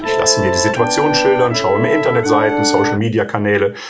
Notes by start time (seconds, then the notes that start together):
0.00 A3 E4 C5 A5
0.75 B3 D4 B4 G5
1.50 C#4 E4 A4 E5
2.23 D4 F#5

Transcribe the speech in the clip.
Ich lasse mir die Situation schildern, schaue mir Internetseiten, Social-Media-Kanäle,